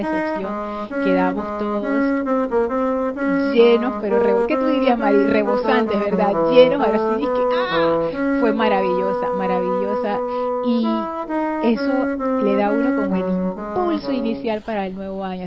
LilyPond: \new Staff \with { instrumentName = "bassoon" } { \time 4/4 \tempo 4 = 133 dis'4 gis4 cis'4 gis4 | cis'4 c'8 ais8 c'4 cis'4 | gis4 ais4 c'4 cis'4 | b8 a8 gis8 fis8 e4 a4 |
b4 e4 cis'4 b4~ | b1 | e'4 dis'4 cis'4 c'4 | cis'4 fis4 gis4 cis4 | }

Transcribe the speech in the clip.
excepción. Quedamos todos llenos, pero ¿qué tú dirías, Mari? Rebosantes, ¿verdad? Llenos, ahora sí dije, ¡ah! Fue maravillosa, maravillosa. Y eso le da a uno como el impulso inicial para el nuevo año.